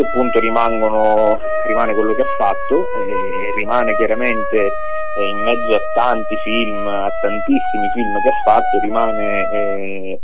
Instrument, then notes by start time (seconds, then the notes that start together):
flute
0.01 E5
0.92 F#5
1.15 E5
1.39 D#5
1.84 C#5
2.71 B4
3.62 D#5
4.10 C#5
4.54 D#5
7.04 E5
7.50 F#5
7.96 G#5
8.41 F#5
8.89 E5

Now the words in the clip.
appunto rimangono, rimane quello che ha fatto, eh, rimane chiaramente eh, in mezzo a tanti film, a tantissimi film che ha fatto, rimane eh,